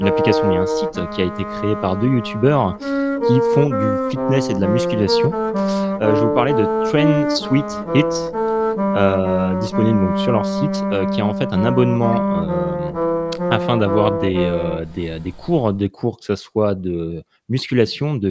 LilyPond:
\new Staff \with { instrumentName = "bassoon" } { \time 4/4 \tempo 4 = 130 dis2 gis2~ | gis2 cis'4 ais4 | c'4 c4 f4 ais8 a8 | g4 d4 a4 d'4 |
gis4 e4 a4 g4 | fis4 g2.~ | g4 fis4 g4 f4 | e4 f4 e4 f4 | }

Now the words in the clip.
une application et un site qui a été créé par deux youtubeurs qui font du fitness et de la musculation. Euh, je vais vous parler de Train Sweet Hit, euh, disponible donc sur leur site, qui a en fait un abonnement afin d'avoir des, euh, des, des, cours, des cours que ce soit de musculation, de